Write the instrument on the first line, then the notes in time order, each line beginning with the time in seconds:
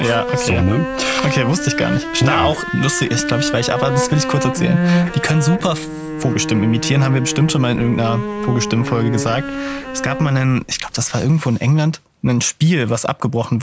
cello
0.00 B3
0.53 C4
1.54 D4
2.01 E4
2.56 F4
3.07 D4
3.59 B3
4.10 C4
4.56 F3
5.08 A#3
5.59 D#3
7.80 G#3
8.76 C#3
9.31 C#4
9.83 C4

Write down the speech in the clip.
Ja, okay. So, ne? Okay, wusste ich gar nicht. Star Ja. auch lustig, ich glaube, ich weiß, aber das will ich kurz erzählen. Die können super Vogelstimmen imitieren, haben wir bestimmt schon mal in irgendeiner Vogelstimmenfolge gesagt. Es gab mal einen, ich glaube, das war irgendwo in England, ein Spiel, was abgebrochen